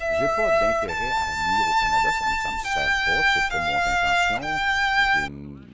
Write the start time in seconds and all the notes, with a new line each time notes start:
0.00 E5
0.88 A5
2.64 G5
3.50 F5
4.42 G5